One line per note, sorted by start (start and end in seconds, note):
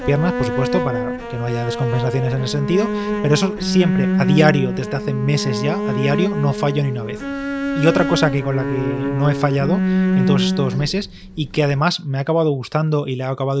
0.00 1.19 B3
1.19 2.36 A#3
2.36 3.56 G#3
3.59 4.79 F#3
4.80 7.19 G#3
7.19 8.38 C#4
8.38 9.58 C#3
9.59 10.79 F#3